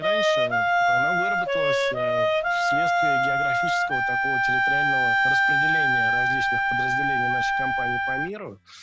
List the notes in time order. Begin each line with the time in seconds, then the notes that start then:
0.01 D#5
0.49 F5
1.46 C#5
1.94 D#5
2.43 F5
3.89 G5